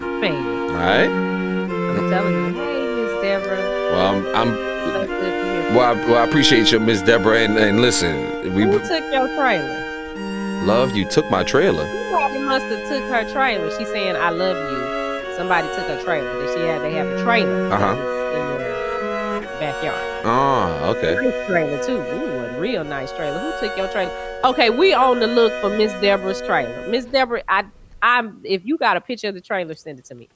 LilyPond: <<
  \new Staff \with { instrumentName = "violin" } { \time 4/4 \tempo 4 = 71 ais'2 c''4 d''4~ | d''4 dis''4 f''4 g''4 | f''2 g''2 | ais''4 gis''2. |
dis''4 e''4 fis''4 dis''4 | cis''4 dis''4 e''4 fis''4 | dis''2. fis''4~ | fis''4 dis''2. | }
  \new Staff \with { instrumentName = "clarinet" } { \time 4/4 f'4 ais'4 a'4 ais'4 | d''4 c''4 ais'2~ | ais'1~ | ais'4 c''2.~ |
c''4 cis''2 b'4 | ais'4 b'2 cis''4 | b'2. cis''4~ | cis''4 b'2. | }
  \new Staff \with { instrumentName = "clarinet" } { \time 4/4 cis'2 f'2 | g'2 f'4 dis'4 | d'2 dis'2~ | dis'1 |
gis'2 fis'2~ | fis'2 gis'4 fis'4~ | fis'1~ | fis'1 | }
  \new Staff \with { instrumentName = "cello" } { \time 4/4 ais4 fis4 f4 ais4 | b4 c'4 d'4 dis'4 | ais2 dis'2 | g4 gis2.~ |
gis4 cis'4 ais4 b4 | fis4 b4 ais8 gis8 ais4 | b2. ais4~ | ais4 b2. | }
>>